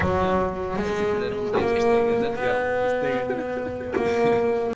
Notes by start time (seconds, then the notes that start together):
0.00 F#3
0.76 G#3
1.60 A#3
2.35 B3
3.96 A#3